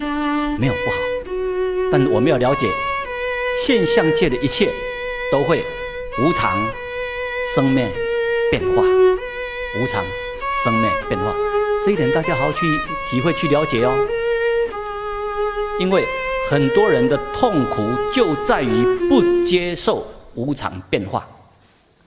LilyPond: \new Staff \with { instrumentName = "viola" } { \time 4/4 \tempo 4 = 98 d'4 b'4 fis'2 | cis''4 b'4 ais'4 b'4~ | b'2 cis''4 b'4~ | b'4 ais'4 fis'4 b'4~ |
b'4 cis''4 gis'4. ais'8 | c''8 dis''8 cis''4. gis'8 ais'4 | gis'2 c''4 ais'4 | gis'2~ gis'8 fis'8 f'4 | }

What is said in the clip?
没有不好。但我们要了解，现象界的一切都会无常、生灭、变化，无常、生灭、变化，这一点大家好好去体会、去了解哦。因为。很多人的痛苦就在于不接受无常变化。